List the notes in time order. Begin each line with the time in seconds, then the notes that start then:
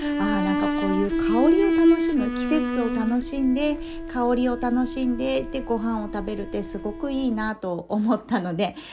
0.00 D4
1.09 E4
2.16 B3
3.21 E4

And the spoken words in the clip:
ああ、なんかこういう香りを楽しむ、季節を楽しんで、香りを楽しんで、で、ご飯を食べるってすごくいいなと思ったので、